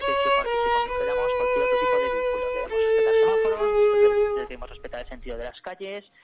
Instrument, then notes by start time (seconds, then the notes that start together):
violin
0.00 C#5
0.44 A#4
0.88 B4
2.69 A4
3.57 G#4